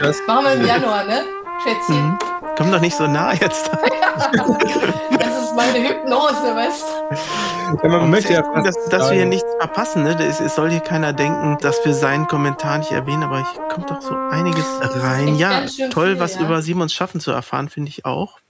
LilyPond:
\new Staff \with { instrumentName = "trombone" } { \time 4/4 \tempo 4 = 124 g'2. f'4~ | f'4 dis'4 d'4 dis'4~ | dis'4 d'4 dis'2~ | dis'4 d'4 dis'4 f'4 |
dis'4 d'4 ais2 | dis'2. d'4 | ais4 f'4 dis'4 f'4 | dis'8 cis'8 c'2. | }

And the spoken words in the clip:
das- Machen wir im Januar, ne? Schätzchen. Mhm. Komm doch nicht so nah jetzt. Das ist meine Hypnose, weißt Ja, man Man möchte ja gucken, dass, dass wir hier nichts verpassen. Ne? Es, es soll hier keiner denken, dass wir seinen Kommentar nicht erwähnen, aber hier kommt doch so einiges rein. Ja, toll, viel, was ja. über Simons Schaffen zu erfahren, finde ich auch.